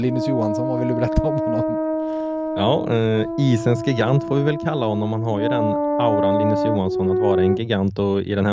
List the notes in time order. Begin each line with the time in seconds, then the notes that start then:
0.00 D#4
3.02 E4
5.30 D4
6.83 F#4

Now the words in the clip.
Linus Johansson, vad vill du berätta om honom? Ja, eh, isens gigant får vi väl kalla honom. Han har ju den auran, Linus Johansson, att vara en gigant och i den här